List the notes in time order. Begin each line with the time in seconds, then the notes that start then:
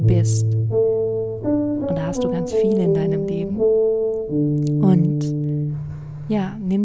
0.00 A2
0.70 A3
1.43 D4
1.80 C#4
2.15 B3
2.51 A3
2.82 G3
3.57 A3
4.28 D3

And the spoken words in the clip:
bist. Und da hast du ganz viel in deinem Leben. Und ja, nimm